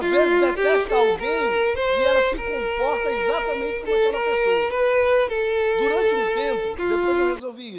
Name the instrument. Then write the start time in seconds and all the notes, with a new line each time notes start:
violin
0.01 F4
0.56 G4
0.88 A4
1.19 A#4
1.75 C5
2.37 A#4
3.86 A4
4.12 A#4
4.70 B4
5.29 A4
6.78 F4